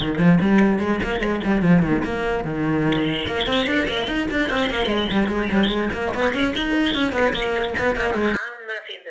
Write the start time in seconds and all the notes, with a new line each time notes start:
0.00 D#3
0.18 F3
0.40 G3
0.79 G#3
1.02 A#3
1.20 G#3
1.44 G3
1.62 F3
1.82 D#3
2.04 A#3
2.44 D#3
3.26 A#3
3.46 C4
3.66 D4
3.88 A#3
4.07 D#4
4.30 D4
4.49 C4
4.70 A#3
4.86 G#3
5.11 G3
5.28 G#3
5.51 G3
5.68 G#3
5.93 A#3
6.14 B3
6.33 C#4
6.55 D#4
6.94 C#4
7.12 B3
7.33 A#3
7.78 B3
7.95 A#3
8.14 G#3